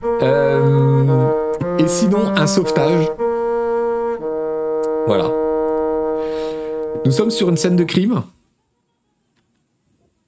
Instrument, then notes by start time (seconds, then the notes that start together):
bassoon
0.02 A#3
1.05 D#3
1.59 F3
2.11 G3
2.61 D#3
3.18 A#3
4.18 D#3